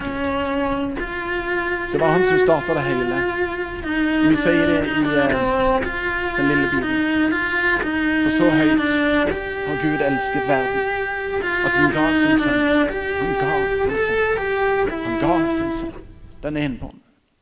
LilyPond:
\new Staff \with { instrumentName = "cello" } { \time 4/4 \tempo 4 = 121 cis'2 f'2 | fis'4 f'2~ f'8. dis'16~ | dis'8. d'4 dis'8 d'8 c'4 f'16~ | f'4.~ f'16 dis'4 f'4 dis'16~ |
dis'4.~ dis'16 d'4 g'4~ g'16~ | g'2. f'4 | dis'4 d'4 g'2 | a'4 g'4 e'2 | }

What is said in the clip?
Gud. Det var han som starta det hele. Vi sier det i uh, den lille Bibelen. For så høyt har Gud elsket verden, at han ga sin sønn. Han ga sin sønn. Han ga sin sønn, den enbånd.